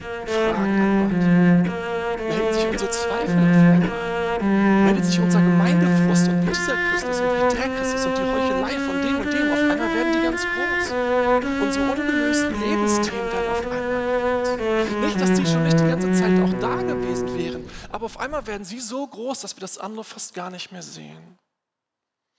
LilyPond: \new Staff \with { instrumentName = "cello" } { \time 4/4 \tempo 4 = 109 ais8 a8 g4 f4 ais4 | a4 ais4 f4 ais4 | g4 f2~ f8. f'16~ | f'8. b4 c'2 cis'16~ |
cis'8. d'4 e'4 f'4 b16~ | b8. cis'4 d'4 gis4 ais16~ | ais8. b4.~ b16 a8 gis8 fis8 | e4 fis4 b,2 | }